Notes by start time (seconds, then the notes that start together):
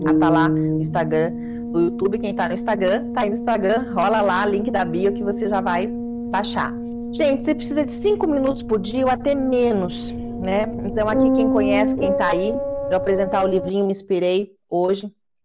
0.00 D#3
0.83 A#3
11.12 C4
12.00 C#4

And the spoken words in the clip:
Ah, tá lá no Instagram, no YouTube, quem está no Instagram, tá aí no Instagram, rola lá, link da bio que você já vai baixar. Gente, você precisa de cinco minutos por dia ou até menos, né? Então, aqui quem conhece, quem está aí, eu apresentar o livrinho Me Inspirei hoje,